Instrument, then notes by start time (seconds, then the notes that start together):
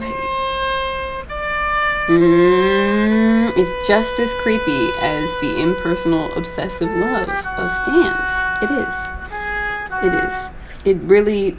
oboe
0.00 C5
1.28 D5
2.20 C5
3.10 B4
6.82 A4
7.26 G4
7.43 F#4
9.30 G#4
9.89 F#4